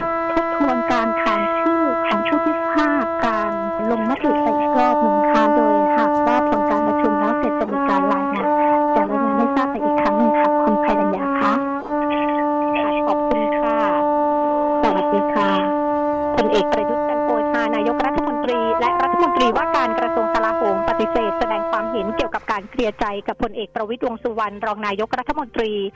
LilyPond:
\new Staff \with { instrumentName = "trombone" } { \time 4/4 \tempo 4 = 86 e'1~ | e'2 d'2~ | d'2. cis'4 | d'4 cis'4 d'2 |
cis'4 d'2.~ | d'1~ | d'2~ d'8 e'8 f'4 | e'1 | }